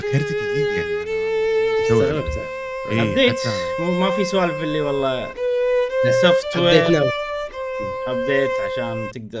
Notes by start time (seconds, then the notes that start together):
0.00 G#4
1.05 A4
2.13 C5
5.36 B4
5.89 C5
6.42 D5
7.51 C5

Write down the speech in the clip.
كرت جديد يعني أنا مو مستوعب استغربت. إيه، update حتى أنا. مو ما في سوالف اللي والله software update عشان تقدر